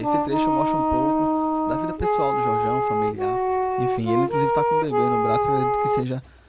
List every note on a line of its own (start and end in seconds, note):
0.00 0.27 D4
0.27 1.98 D#4
1.98 3.12 G#4
3.13 3.99 F#4
4.02 4.28 F4
4.28 4.85 A#4
4.89 6.03 G#4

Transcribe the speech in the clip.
esse trecho mostra um pouco da vida pessoal do Jorjão, familiar. Enfim, ele inclusive tá com um bebê no braço, acredito que seja